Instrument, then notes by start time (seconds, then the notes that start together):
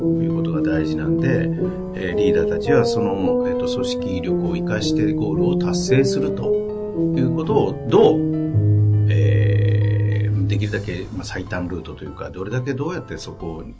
tuba
0.00 E3
0.52 D#3
1.03 E3
1.59 F#3
2.11 G#3
2.65 A#3
3.23 B3
4.26 F3
4.81 D#3
5.34 F3
5.86 G3
6.43 G#3
6.94 E3
7.49 C#3
8.00 D#3
8.52 G#2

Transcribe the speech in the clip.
いうことが大事なんで、えーリーダーたちはその、えっと組織力を生かしてゴールを達成するということをどう、えーできるだけ、ま、最短ルートというかどれだけどうやってそこ